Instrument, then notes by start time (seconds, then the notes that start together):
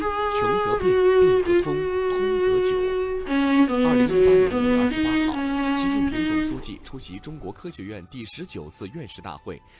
viola
0.00 G#4
0.80 F#4
1.46 F4
1.63 F#4
3.26 C#4
3.67 B3
4.09 F#3
4.50 B3
4.91 D#4
5.32 C#4
6.12 D#4